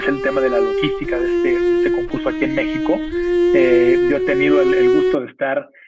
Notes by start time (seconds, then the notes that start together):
0.00 G4
1.04 F4
2.10 D#4
3.11 F4
4.14 F#4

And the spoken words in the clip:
es el tema de la logística de este, de este concurso aquí en México. Eh, yo he tenido el, gusto de estar